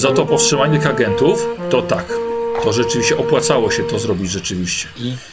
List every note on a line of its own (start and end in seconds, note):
0.00 0.25 C4
0.25 0.51 A#3
0.51 1.03 A3
1.04 1.56 A#3
1.56 2.07 F3
2.07 4.15 A#3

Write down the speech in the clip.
Za to grubo. powstrzymanych agentów, to tak. To rzeczywiście opłacało się to zrobić rzeczywiście. I